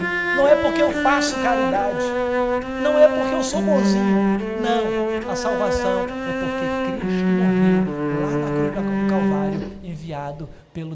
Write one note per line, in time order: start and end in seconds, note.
0.00 0.43 F4
0.47 0.91 E4
0.92 1.30 D4
1.30 1.74 C4
1.76 2.62 B3
2.62 3.49 C4
3.53 4.39 G3
4.39 5.22 A3
5.22 6.08 B3
6.08 6.95 C4
7.02 7.85 F#3
7.85 8.72 D3
8.73 9.60 G3